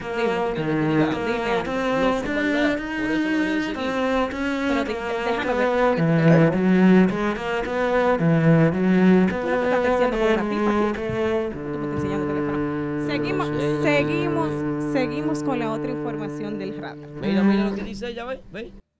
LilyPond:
\new Staff \with { instrumentName = "cello" } { \time 4/4 \tempo 4 = 108 ais4 dis4 ais4 c'4 | d'4 dis'4.~ dis'16 c'4 cis'16~ | cis'8. ais4 b4 e4 fis16~ | fis8. gis8 ais8 b4 e4 fis16~ |
fis8. b4. a8 gis4 a16~ | a8. d2.~ d16~ | d1~ | d2. g4 | }